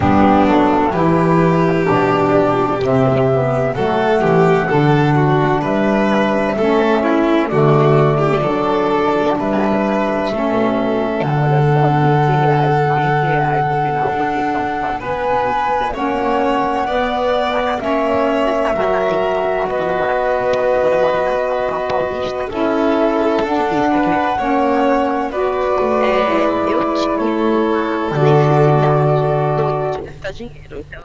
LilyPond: <<
  \new Staff \with { instrumentName = "flute" } { \time 4/4 \tempo 4 = 64 g'8 a'8 b'4 d''4 e''4 | fis''2 e''2 | d''2 e''2 | fis''1 |
gis''4 fis''2 e''4~ | e''4 dis''2. | e''4 fis''2 d''4~ | d''4 cis''4 d''2 | }
  \new Staff \with { instrumentName = "violin" } { \time 4/4 d'4 g'2. | a'8 g'8 a'8 fis'8 b'4 a'8 e'8 | fis'8. g'16 a'4 b'4 a'4~ | a'1 |
b'4 cis''4 d''4 cis''4 | ais'4 b'2. | a'4. b'8 cis''4 b'4~ | b'4 a'2. | }
  \new Staff \with { instrumentName = "saxophone" } { \time 4/4 b4 e'4 d'4 c'8 b8 | a4 d'2 cis'4 | a4 d'2 cis'4 | d'1~ |
d'4 cis'4 b4 cis'4 | fis'1 | e'4 d'4 cis'4 fis'4 | e'2 fis'2 | }
  \new Staff \with { instrumentName = "double bass" } { \time 4/4 g8 fis8 e4 b,4 c4 | fis8 e8 d4 g4 a4 | d4 fis4 g4 a4 | d2. d'4 |
b4 ais4 b4 ais4 | fis4 b2. | cis'4 d'4 ais4 b8 a8 | gis4 a4 d2 | }
>>